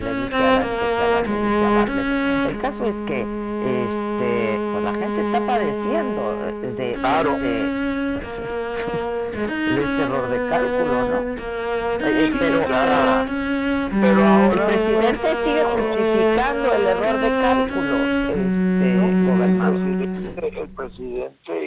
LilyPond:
\new Staff \with { instrumentName = "cello" } { \time 4/4 \tempo 4 = 95 cis'8 c'8 ais4 gis4 cis'4 | gis1~ | gis2. cis'4~ | cis'4 ais4.~ ais16 gis16 dis'8 cis'8 |
b2 ais4 dis'8 cis'8 | c'4 cis'4 g4 a4 | ais4 a4 ais4 c'4 | cis'4 fis2. | }